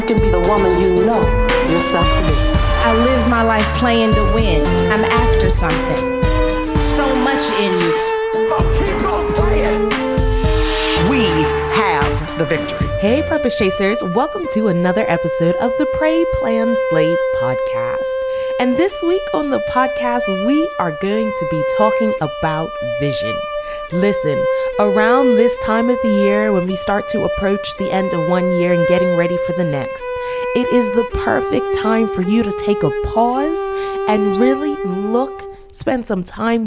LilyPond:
\new Staff \with { instrumentName = "violin" } { \time 4/4 \tempo 4 = 54 a'4 b'8 cis''8 d''4 cis''4 | a'4 b'4 a'2 | gis'4 a'2 d''4~ | d''4 c''2.~ |
c''4 d''2 c''4 | d''4. c''8. b'8. c''4 | d''4 c''2 b'4 | g'4 gis'4 g'2 | }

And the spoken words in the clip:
can be the woman you know yourself to be. I live my life playing to win. I'm after something. So much in you. Keep on playing. We have the victory. Hey, Purpose Chasers, welcome to another episode of the Pray, Plan, Slay podcast. And this week on the podcast, we are going to be talking about vision. Listen, around this time of the year, when we start to approach the end of one year and getting ready for the next, it is the perfect time for you to take a pause and really look, spend some time